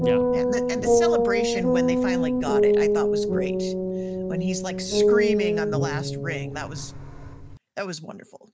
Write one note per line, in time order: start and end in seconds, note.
0.00 0.82 B3
0.84 1.63 A#3
1.63 2.45 B3
2.47 3.28 G#3
3.28 4.90 F#3
4.90 5.72 G#3
5.72 6.55 C#3